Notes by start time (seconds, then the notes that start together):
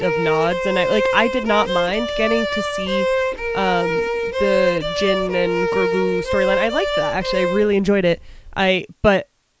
0.00 A#4
0.48 C5
1.44 A#4
1.66 C5
1.93 D5
2.86 C5
3.37 A#4
4.32 C5
4.80 D5
5.29 A#4
6.24 C5
6.69 D5
7.21 C5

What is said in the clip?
of nods, and I like I did not mind getting to see um the Jin and Grogu storyline. I liked that actually. I really enjoyed it. I but